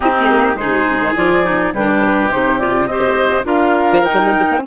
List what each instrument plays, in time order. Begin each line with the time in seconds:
0.00 clarinet C4, bassoon C4, oboe D#4, flute G4
0.28 bassoon A#3
0.54 bassoon G#3, clarinet D#4, oboe G#4, flute C5
1.15 bassoon F3, clarinet F4, flute D5
1.43 clarinet D#4
1.73 bassoon G3, clarinet D4, oboe G4, flute B4
2.31 bassoon C3, clarinet D#4, flute C5
2.58 clarinet F4, flute D5
2.86 bassoon C4, clarinet G4, oboe C5, flute D#5
3.43 bassoon D4, clarinet F4, oboe A#4, flute F5
4.03 bassoon D#4, clarinet D#4, flute G5